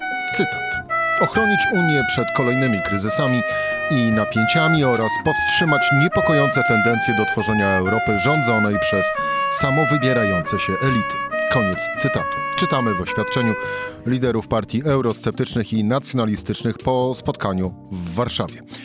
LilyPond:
\new Staff \with { instrumentName = "trumpet" } { \time 4/4 \tempo 4 = 138 fis''2 e''4 g''4 | fis''4 e''2 dis''4~ | dis''2 f''4 fis''8 ais''8 | gis''4 f''4 dis''4 f''4 |
g''4 gis''4 f''2 | dis''4 cis''4 e''4 dis''4 | cis''2 dis''4 e''8 dis''8 | cis''2 b'2 | }